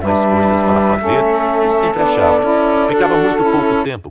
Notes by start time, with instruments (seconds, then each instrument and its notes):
0.00 cello G3, saxophone D4 B4, flute E5
0.99 cello A3, saxophone C#4 A4
1.94 cello B3, saxophone D4, flute D5
2.41 cello C#4, saxophone E4
2.90 cello D4, saxophone F#4, flute A4
3.38 cello C#4, saxophone E4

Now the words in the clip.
mais coisas para fazer e sempre achava, Ficava muito pouco tempo